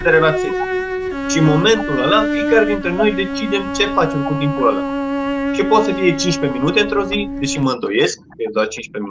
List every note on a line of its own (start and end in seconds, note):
0.00 1.11 F#4
1.11 1.67 C#4
1.71 2.81 D4
2.81 7.62 C#4